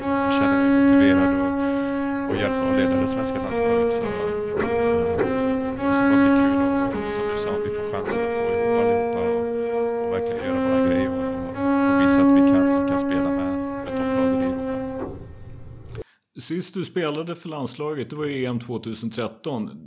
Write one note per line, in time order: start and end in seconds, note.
0.00 2.31 C#4
2.35 3.49 C4
3.49 4.03 A#3
4.03 4.61 G#3
4.63 5.20 A#3
5.21 5.77 C4
5.77 6.92 C#4
6.93 8.08 G#3
8.11 10.40 A#3
10.40 11.54 C4
11.54 13.85 C#4
13.85 15.01 C4